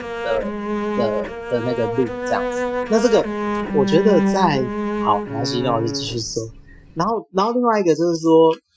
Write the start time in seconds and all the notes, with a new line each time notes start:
0.00 A#3
0.42 G#3
1.27 A#3
2.07 B3
2.87 A#3
3.24 G#3
3.69 G3
4.52 G#3
5.26 C#3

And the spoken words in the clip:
的的的那个路这样子。那这个我觉得在好没关系，那我就继续说。然后，然后另外一个就是说，